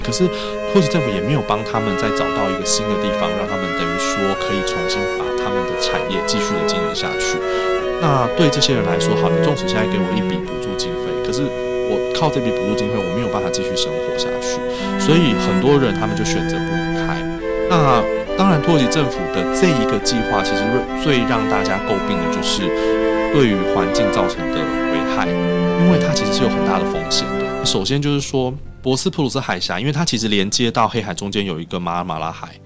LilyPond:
<<
  \new Staff \with { instrumentName = "violin" } { \time 4/4 \tempo 4 = 69 dis''2 e''4 dis''4 | e''4 fis''4 dis''4 e''4 | fis''8 e''8 dis''4 cis''2 | dis''1~ |
dis''4 e''4 g''2 | c''4 d''4 e''4 g''4 | e''2 c''4 d''4 | e''4 d''2 e''4 | }
  \new Staff \with { instrumentName = "violin" } { \time 4/4 c''2 cis''4 c''4 | cis''2 b'2 | cis''4. b'4. ais'4 | b'1~ |
b'1 | a'4 g'2.~ | g'8 a'8 b'4 a'4 g'8 f'8 | e'4 a'4 g'2 | }
  \new Staff \with { instrumentName = "viola" } { \time 4/4 gis'1~ | gis'4 fis'2 gis'4 | fis'4. gis'16 a'16 gis'4 fis'4~ | fis'1~ |
fis'4 b4 e'2~ | e'4 d'4 c'4 d'4 | c'4 b4 e'4 d'4 | c'2 b4 g4 | }
  \new Staff \with { instrumentName = "cello" } { \time 4/4 gis2 cis'4 gis4 | cis'4 ais4 b8 ais8 gis4 | ais4 b4 e4 fis4 | b,1 |
b4 g8 fis8 e2 | a4 b4 c'4 b4 | c'4 gis4 a4 b4 | c'4 f4 g4 c4 | }
>>